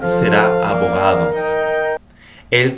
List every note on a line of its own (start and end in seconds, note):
0.00 0.69 F3
0.00 0.67 A4
0.00 0.67 C5
0.00 1.33 F5
0.67 1.32 A#3
0.67 1.97 A#4
0.67 1.33 D5
1.32 1.97 D#4
1.32 1.97 D#5
1.32 1.97 G5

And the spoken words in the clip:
será abogado. Él